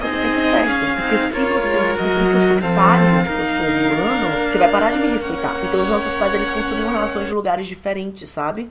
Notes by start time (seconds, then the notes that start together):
0.00 C4 D#4 G#4 D#5
0.65 C#4 F5
0.97 C4 D#4
1.30 A#3 F4 A#4 C#5
1.62 G#3
1.93 F#4 D#5
1.99 F#3
2.60 F3 C4 A4 F5
3.24 A#3 D#4 A#4
3.94 D4
5.20 C#4 C#5 F#5